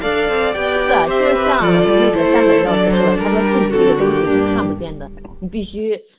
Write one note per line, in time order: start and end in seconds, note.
0.00 0.28 D4
0.00 0.53 A4
0.00 1.07 D5
0.00 0.53 F5
0.28 0.55 C4
0.53 1.06 B3
0.53 1.60 G4
0.53 1.06 G5
1.06 1.59 C4
1.06 1.33 C5
1.06 1.61 E5
1.33 1.59 B4
1.59 1.85 F3
1.59 2.13 F4
1.59 3.45 A4
1.59 2.14 D5
1.85 2.12 G3
2.13 2.65 A3
2.13 2.65 E4
2.13 2.66 C5
2.65 3.18 F#3
2.65 3.71 D4
2.65 2.91 D5
2.91 3.17 C5
3.18 3.73 G3
3.18 3.71 A#4
3.45 3.70 G4
3.70 4.28 D3
3.70 3.98 C4
3.70 4.23 F#4
3.70 3.98 A4
3.98 4.78 A#3
3.98 4.79 G4
4.24 4.81 G2
4.24 4.78 D4